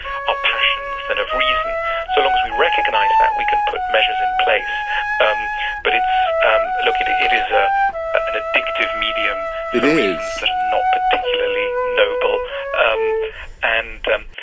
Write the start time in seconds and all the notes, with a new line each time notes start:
0.03 C#5
1.28 D#5
1.63 E5
2.06 F#5
2.49 G#5
2.92 A5
3.30 G#5
3.73 F#5
4.56 G#5
5.85 F#5
6.26 E5
6.64 F#5
7.50 G5
7.92 E5
10.43 F#5
11.23 B4
12.48 C#5
12.92 A4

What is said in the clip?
our passions than of reason. So long as we recognize that, we can put measures in place. Um, but it's, um, look, it, it is a, an addictive medium for it reasons is. that are not particularly noble. Um, and um,